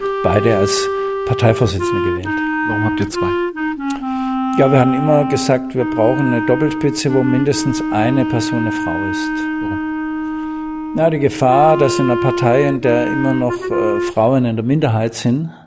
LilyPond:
\new Staff \with { instrumentName = "clarinet" } { \time 4/4 \tempo 4 = 136 g'1 | f'4 dis'2 f'4 | dis'8 cis'8 c'2.~ | c'4 dis'2. |
d'4 dis'2.~ | dis'1~ | dis'2 f'2~ | f'4 dis'4. f'16 fis'16 f'4 | }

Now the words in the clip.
beide als Parteivorsitzende gewählt. Warum habt ihr zwei? Ja, wir haben immer gesagt, wir brauchen eine Doppelspitze, wo mindestens eine Person eine Frau ist. Warum? Na, die Gefahr, dass in einer Partei, in der immer noch äh, Frauen in der Minderheit sind,